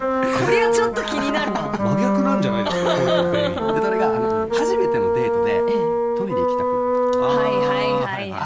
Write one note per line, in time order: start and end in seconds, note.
0.00 0.43 C4
0.46 0.90 A#3
0.91 1.77 G#3
1.77 2.66 G3
2.69 3.57 F3
3.57 4.47 A3
4.49 6.28 A#3
6.28 8.06 B3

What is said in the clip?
こりゃちょっと気になるな。真逆なんじゃないですか？恋と便意。でそれがあの、初めてのデートで、ええ。トイレ行きたくなった。とはいはいはいはい。